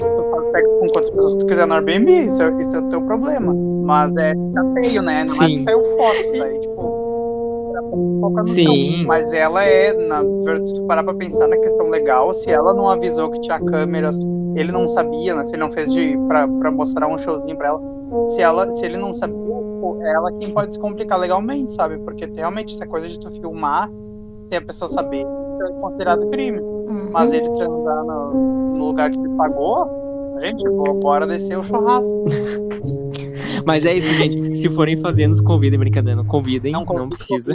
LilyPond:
\new Staff \with { instrumentName = "tuba" } { \time 4/4 \tempo 4 = 53 ais8 a8 g4 c'4 f4 | c'4 a4 ais4 f4 | ais8 a8 g4 a4 ais4 | f4 ais4 c'4 cis'4 |
ais4 gis2.~ | gis2 cis'4 gis4 | ais4 c'4 cis'4 g4 | gis4 cis4 dis4 gis,4 | }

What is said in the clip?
Se tu faz sexo com quantas pessoas tu quiser no Airbnb, isso é, isso é o teu problema. Mas é feio, né? Mais Sim. que saiu fotos aí, tipo, foca no Sim. Mas ela é, na verdade, se tu parar pra pensar na questão legal, se ela não avisou que tinha câmeras, ele não sabia, né? Se ele não fez de pra, pra mostrar um showzinho pra ela, se ela, se ele não sabia, tipo, ela quem pode se complicar legalmente, sabe? Porque realmente essa coisa de tu filmar sem a pessoa saber, isso é considerado crime. Uhum. Mas ele transar no, no lugar que ele pagou, a gente, bo- bora descer o churrasco. Mas é isso, gente. Se forem fazer, nos convidem, brincadeira. Não convidem, não, precisa.